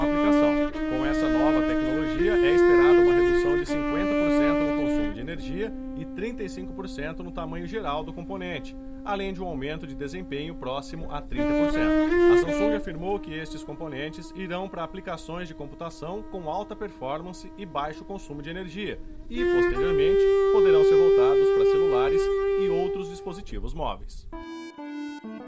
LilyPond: \new Staff \with { instrumentName = "viola" } { \time 4/4 \tempo 4 = 82 d'4 dis'2 f'4~ | f'4 d'2 c'4~ | c'1~ | c'2.~ c'8 d'8 |
dis'8 f'8 d'8 dis'2~ dis'8~ | dis'1~ | dis'2~ dis'8 f'8 g'4~ | g'1 | }